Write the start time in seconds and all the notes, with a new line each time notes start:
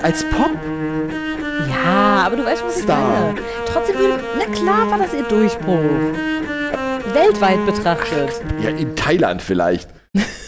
0.00 D#4
0.54 D#3
1.11 D#4
1.40 D4
1.68 C4
2.23 A#3
2.80 G#3
3.38 A#3
3.93 C4
4.19 A#3
4.46 G#3
5.05 A#3
5.59 D#3
6.14 D#4
6.45 D4
6.74 C4
7.00 A#3
7.29 G#3
7.84 A#3
8.43 D#3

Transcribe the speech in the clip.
als Pop. Ja, aber du weißt schon, was Star. ich meine. Trotzdem würde. Na klar war das ihr Durchbruch. Weltweit betrachtet. Ja, in Thailand vielleicht.